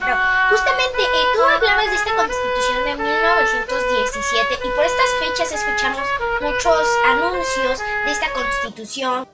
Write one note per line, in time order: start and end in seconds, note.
0.00 0.89 F#4
0.93 1.37 B4
1.37 1.59 E4
1.59 1.82 F#4
1.84 2.06 G#4
2.06 2.28 A4
2.28 2.97 B4
2.98 3.66 A4
3.67 4.12 B4
4.12 4.57 C#5
4.59 5.51 B4
5.52 5.96 G#4
5.96 6.19 C#5
6.19 6.40 A#4
6.40 6.63 B4
6.64 7.32 A#4
7.32 7.78 C5
7.78 8.23 G#4
8.26 8.68 C#5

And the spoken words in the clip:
Pero justamente eh, tú hablabas de esta constitución de 1917 y por estas fechas escuchamos muchos anuncios de esta constitución.